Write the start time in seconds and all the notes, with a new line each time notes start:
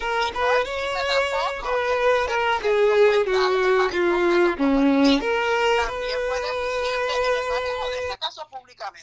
0.00 A#4
0.34 B4
0.64 C#5
1.63 B4
2.27 A#4
2.62 G#4
3.26 F#4
3.92 F4
4.58 C#4
5.21 A#4
5.87 B4